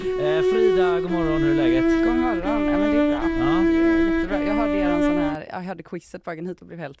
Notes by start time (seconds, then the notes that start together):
0.00 F#4
1.09 E4
2.44 D4
3.20 E4
4.29 D4